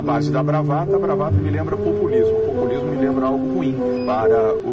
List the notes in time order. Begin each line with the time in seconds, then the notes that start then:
0.00 D3
0.86 G3
1.28 G2
1.70 G#3
2.09 A3
2.53 B3
2.94 C4
3.77 B3
4.21 A3